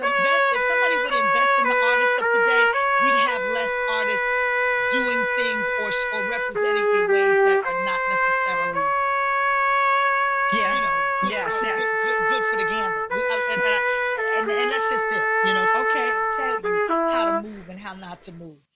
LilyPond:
\new Staff \with { instrumentName = "trumpet" } { \time 4/4 \tempo 4 = 110 cis''4 b'4 cis''4 b'4 | ais'4 cis''4 b'2~ | b'1 | gis'4 g'4 c''2 |
cis''1~ | cis''8. b'16 a'2. | b'2 a'8 gis'8 a'4~ | a'2~ a'8 gis'8 e'4 | }